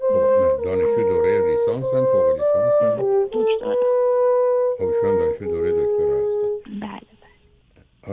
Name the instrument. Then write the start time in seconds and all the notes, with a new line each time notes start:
horn
0.00 C5
0.58 A#4
1.80 C5
2.38 D5
2.98 G4
3.31 A4
3.60 B4
4.78 A#4
5.41 G#4